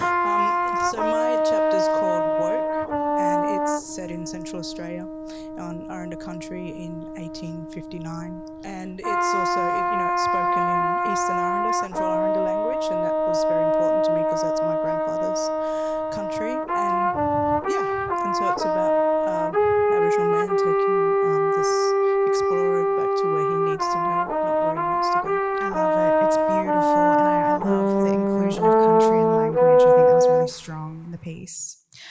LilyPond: \new Staff \with { instrumentName = "trombone" } { \time 4/4 \tempo 4 = 63 f'4 dis'2 d'4 | dis'1~ | dis'4. f'2~ f'8~ | f'8 dis'2.~ dis'8~ |
dis'4. f'8 d'8 g'8 f'8 dis'8~ | dis'8 gis'4 g'2~ g'8~ | g'4 f'8 dis'8 f'8 g'8 dis'4 | d'4 g4 a4 b4 | }